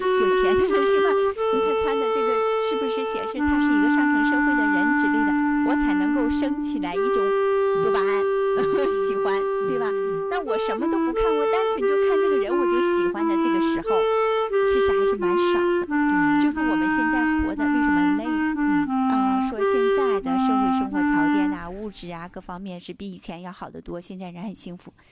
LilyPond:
\new Staff \with { instrumentName = "clarinet" } { \time 4/4 \tempo 4 = 89 fis'4 g'4 a'2~ | a'4 d'2.~ | d'2~ d'16 g'4.~ g'16~ | g'2.~ g'8 a'8 |
e'8 a'4 g'4 f'4 e'8~ | e'8 a'4 g'4 f'4 d'8~ | d'8 dis'4. d'4 dis'8 d'8 | c'4 g'4 c'4 d'4 | }